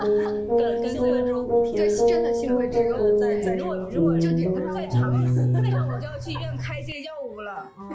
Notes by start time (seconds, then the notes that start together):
0.00 G#3
0.48 A#3
0.98 B3
1.49 A#3
1.72 G#3
1.98 A#3
2.46 B3
2.73 A#3
2.97 G#3
3.42 F#3
3.95 E3
4.43 F#3
4.91 B2